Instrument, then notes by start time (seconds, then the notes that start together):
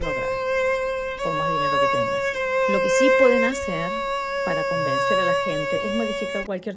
violin
0.01 C5
1.18 C#5
2.34 C5
3.51 C#5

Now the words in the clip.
lograr, por más dinero que tengan. Lo que sí pueden hacer para convencer a la gente es modificar cualquier